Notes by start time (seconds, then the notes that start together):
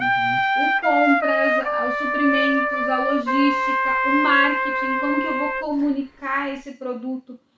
0.00 G5
0.82 F5
1.21 D#5
1.64 D5
3.26 C5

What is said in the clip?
Uhum. O compras, os suprimentos, a logística, o marketing, como que eu vou comunicar esse produto